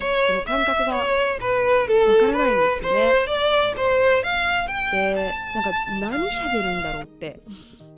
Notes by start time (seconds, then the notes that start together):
0.00 C#5
0.46 E5
0.91 C#5
1.40 B4
1.87 A4
2.32 B4
2.83 C5
3.26 D5
3.76 C5
4.23 F5
4.67 G5
5.15 A5
6.11 F5